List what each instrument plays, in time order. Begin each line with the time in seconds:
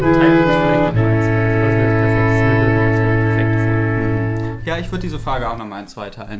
0.00 tuba E3, viola E4, flute G#4, oboe B4
0.46 viola D4
0.92 tuba A2, viola C#4, flute E4, oboe A4